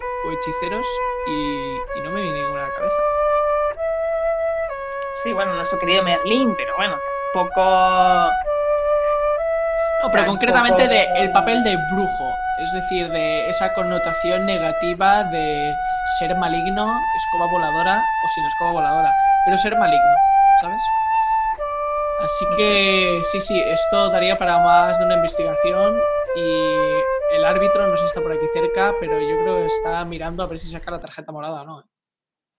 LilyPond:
\new Staff \with { instrumentName = "flute" } { \time 4/4 \tempo 4 = 64 b'2 cis''4 d''4 | e''4 cis''2. | fis''4 d''4 e''4 fis''4~ | fis''2 e''2 |
fis''2 a''2 | g''4 f''8 g''8 a''4 d''4~ | d''4 e''4 f''8 e''8 d''4 | c''4 d''4 ais'4 a'4 | }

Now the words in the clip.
o hechiceros y, y no me viene ninguna a la cabeza. Sí, bueno, nuestro querido Merlín, pero bueno, poco... No, pero concretamente de el papel de brujo, es decir, de esa connotación negativa de ser maligno, escoba voladora o sin escoba voladora, pero ser maligno, ¿sabes? Así que sí, sí, esto daría para más de una investigación y el árbitro no sé si está por aquí cerca, pero yo creo que está mirando a ver si saca la tarjeta morada o no.